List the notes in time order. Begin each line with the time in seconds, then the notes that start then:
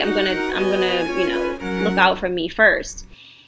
0.00 D#4 F#4 F#5
0.27 F#4 A#4
0.52 B3 D#5 G#5
1.04 C#4 F4 C#5
1.29 B4
1.58 F#3 C#4 A#4 F#5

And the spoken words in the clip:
I'm gonna I'm gonna, you know, look out for me first.